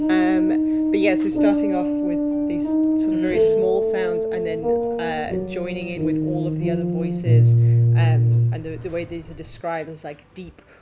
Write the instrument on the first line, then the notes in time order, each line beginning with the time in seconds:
tuba
0.00 D#4
1.35 D4
2.64 D#4
3.33 A3
4.62 A#3
5.30 F#3
5.95 D#3
6.60 F3
7.24 A#2